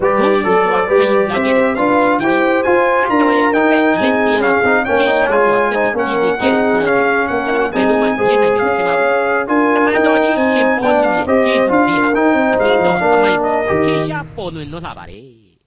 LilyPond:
<<
  \new Staff \with { instrumentName = "trumpet" } { \time 4/4 \tempo 4 = 136 d''2. e''4 | f''4 g''4 gis''4 ais''4 | g''4 gis''4 f''4 g''4 | gis''4. fis''2 f''8~ |
f''8 fis''4 gis''2 f''8~ | f''4. gis''4 g''4 gis''8~ | gis''8 g''8 f''8 dis''4 f''4 g''8~ | g''8 f''2 dis''4. | }
  \new Staff \with { instrumentName = "horn" } { \time 4/4 b'4 a'8 c''8 b'4 c''4 | b'4 c''2 ais'4~ | ais'4 gis'2 cis''4~ | cis''4 c''8 ais'4 gis'4.~ |
gis'8 ais'4 gis'4 c''4 cis''8~ | cis''4. ais'2 c''8~ | c''8 d''4 c''4. ais'4 | c''4. ais'2~ ais'8 | }
  \new Staff \with { instrumentName = "trombone" } { \time 4/4 g'4 a'4 g'2 | f'4 g'4 f'2 | dis'2 cis'8 dis'8 cis'8 dis'8 | f'4 dis'8 cis'4 dis'4 cis'8~ |
cis'4. dis'4 gis'4.~ | gis'4. f'4 dis'4.~ | dis'8 d'4 g'4 f'4 dis'8~ | dis'4. d'4. g'4 | }
  \new Staff \with { instrumentName = "tuba" } { \time 4/4 g4 fis4 g4 c'4 | d'4 e'4 f'4 d'4 | dis'4 c'4 cis'8 c'8 ais4 | gis4. ais4 c'4 cis'8~ |
cis'8 ais4 c'4 gis4 cis'8~ | cis'4. d'4 dis'4 c'8~ | c'8 b4 c'4 d'4 dis'8 | c'8 gis8 f8 ais4. dis4 | }
>>